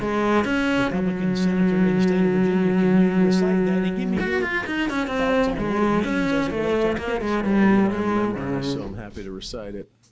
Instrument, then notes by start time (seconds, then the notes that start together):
cello
0.00 G#3
0.44 C#4
0.91 F#3
4.20 F#4
4.42 F4
4.66 D#4
4.89 C#4
5.07 C4
5.58 G#3
6.04 C#4
6.50 A3
6.97 A#3
7.20 G#3
7.44 G3
7.90 G#3
8.34 C#3